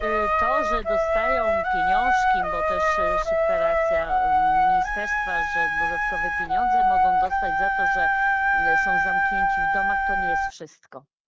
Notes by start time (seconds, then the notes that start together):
0.00 D#5
0.84 E5
1.63 F#5
2.43 D#5
3.24 E5
4.06 F#5
4.84 G#5
6.47 F#5
7.29 G5